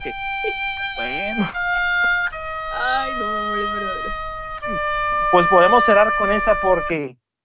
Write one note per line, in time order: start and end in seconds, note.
0.00 1.52 G5
1.53 2.30 F5
2.31 4.61 D#5
4.61 6.92 D5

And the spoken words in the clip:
que, bueno. Ay, no, amores verdaderos. Pues podemos cerrar con esa porque,